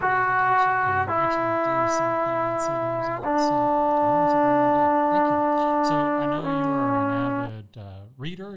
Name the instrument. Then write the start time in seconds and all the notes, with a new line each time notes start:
trombone
0.01 F#4
1.08 E4
3.24 D4
6.42 C#4